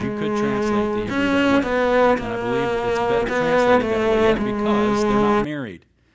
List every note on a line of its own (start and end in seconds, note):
0.00 1.08 G#3
1.09 1.63 C#4
1.63 2.17 B3
2.18 3.27 A#3
3.28 3.81 B3
3.81 4.35 A3
4.38 5.44 G#3